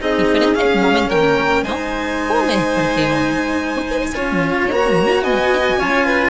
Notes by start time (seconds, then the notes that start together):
0.00 C4 D#4 G#4 D#5
0.54 C#4 F5
1.08 A#3 A#4 G5
1.62 G#3 D#4 C5 G#5
4.14 C#4 F4 C#5
4.70 A#3 F#4 A#5
5.22 B3 D#5 G#5
5.76 C#4 F4 C#5
6.05 B4